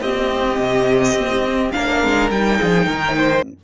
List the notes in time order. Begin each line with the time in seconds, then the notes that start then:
0.00 C4 G4 D#5
0.59 C3
1.12 C4
1.71 A#3 D4 A#4 F5
2.03 G#3
2.30 G3 D#4 G5
2.59 F3 G#4
2.86 D#3 A#4
3.16 C5